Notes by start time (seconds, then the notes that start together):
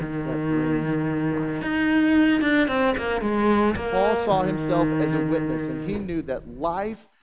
0.00 D#3
1.61 D#4
2.41 D4
2.67 C4
2.97 A#3
3.21 G#3
3.75 A#3
4.30 D#3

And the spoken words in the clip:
that brings life. Paul saw himself as a witness, and he knew that life